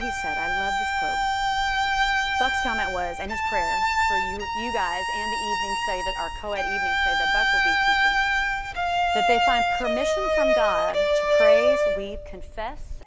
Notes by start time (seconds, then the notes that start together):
0.00 G5
3.29 A5
4.39 A#5
6.56 G5
8.75 F5
9.83 D#5
10.93 D5